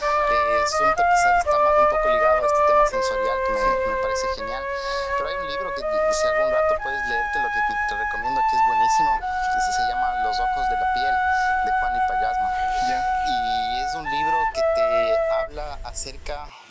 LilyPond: \new Staff \with { instrumentName = "flute" } { \time 4/4 \tempo 4 = 124 d''4. dis''8 f''4 d''4 | dis''4 d''4 c''2~ | c''4 cis''2. | dis''2 gis''2~ |
gis''4 a''2 fis''4~ | fis''1~ | fis''1~ | fis''4 a''4 e''2 | }